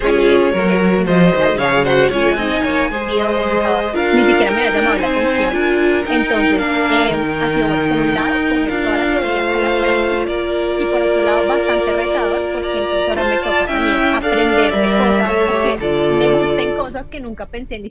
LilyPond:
<<
  \new Staff \with { instrumentName = "violin" } { \time 4/4 \tempo 4 = 114 cis''2 dis''4 f''8 fis''8 | gis''2 dis''4. f''8~ | f''8 g''4 gis''2 g''8~ | g''8 f''4 g''2~ g''8~ |
g''8 f''2. d''8~ | d''1 | ais''4 a''4 g''4 f''4 | e''2 d''2 | }
  \new Staff \with { instrumentName = "violin" } { \time 4/4 gis'4 ais'4 c''4 cis''8 c''8 | cis''8 dis''8 cis''8 c''2 ais'8~ | ais'4. c''4 ais'4.~ | ais'1~ |
ais'4. c''2 ais'8~ | ais'1 | d''4 c''8 d''8 e''4 d''4~ | d''4 cis''4 a'2 | }
  \new Staff \with { instrumentName = "viola" } { \time 4/4 f'4 fis'2 gis'8 fis'8 | f'8 dis'4 gis'2 f'8~ | f'8 dis'2 f'4 dis'8~ | dis'8 d'4 dis'2~ dis'8~ |
dis'8 f'2.~ f'8~ | f'1~ | f'2 e'4 a'4 | ais'4 a'8 g'8 f'2 | }
  \new Staff \with { instrumentName = "cello" } { \time 4/4 cis'4 fis4 f8 dis8 cis4 | cis'8 c'8 ais8 gis2 d'8~ | d'8 dis'8 d'8 c'4 d'4 dis'8~ | dis'8 ais4 dis2 dis'8~ |
dis'8 d'4 a2 ais8~ | ais1~ | ais4 f'4 cis'4 d'4 | g4 a4 d2 | }
>>